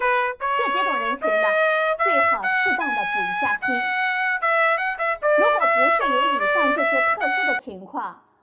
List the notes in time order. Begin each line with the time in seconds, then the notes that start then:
0.00 B4
0.40 C#5
1.21 D#5
1.98 E5
2.42 F#5
2.79 G#5
3.61 F#5
4.41 E5
4.77 F#5
4.98 E5
5.22 D5
5.59 E5
5.99 C#5
6.39 D5
6.77 E5
7.20 F#5